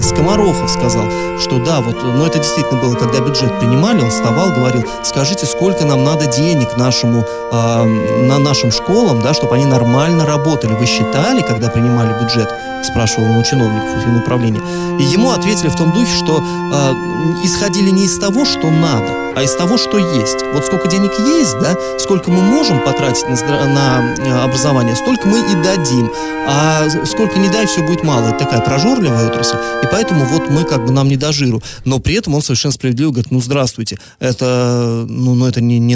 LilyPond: <<
  \new Staff \with { instrumentName = "violin" } { \time 4/4 \tempo 4 = 62 c''2 d''4 dis''4 | f''4 d''2. | c''4 d''2 f''4 | g''2. a''4~ |
a''2. f''4 | e''2. f''4 | g''4 gis''2 g''4 | gis''4 f''4 g''2 | }
  \new Staff \with { instrumentName = "saxophone" } { \time 4/4 a'2 ais'2 | c''4 ais'2. | c''4 ais'2 c''4 | d''4 c''2.~ |
c''2.~ c''8 ais'8 | c''2. ais'4~ | ais'4 c''4 ais'2 | c''4 gis'4 d''4 c''8 ais'8 | }
  \new Staff \with { instrumentName = "clarinet" } { \time 4/4 f'2. g'4 | f'1~ | f'1~ | f'2 e'4 f'4~ |
f'1 | g'2. f'4 | dis'2 f'4 dis'4~ | dis'4 f'2 e'4 | }
  \new Staff \with { instrumentName = "double bass" } { \time 4/4 f2 ais4 a8 g8 | a4 ais2. | a4 ais2 a4 | ais4 c'8 ais8 c'4 f4~ |
f2. cis'4 | c'2. d'4 | dis'8 d'8 c'4 d'4 dis'4 | gis4 cis'8 c'8 ais4 c'4 | }
>>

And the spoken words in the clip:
Скоморохов сказал, что да, вот, но это действительно было, когда бюджет принимали, он вставал, говорил, скажите, сколько нам надо денег нашему, а, на нашим школам, да, чтобы они нормально работали. Вы считали, когда принимали бюджет? Спрашивал он у чиновников у финуправления. И ему ответили в том духе, что э, исходили не из того, что надо, а из того, что есть. Вот сколько денег есть, да, сколько мы можем потратить на, на э, образование, столько мы и дадим. А сколько не дай, все будет мало. Это такая прожорливая отрасль. И поэтому вот мы как бы нам не до жиру. Но при этом он совершенно справедливо говорит, ну здравствуйте, это, ну, ну, это не, не